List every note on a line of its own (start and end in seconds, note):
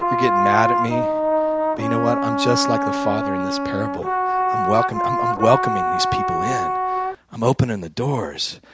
0.00 0.88 F4
0.88 1.77 D#4
1.77 4.01 C#4
4.01 4.91 F#4
4.91 5.36 F4
5.39 7.15 F#4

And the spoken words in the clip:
You're getting mad at me. But you know what? I'm just like the father in this parable. I'm welcome I'm, I'm welcoming these people in. I'm opening the doors.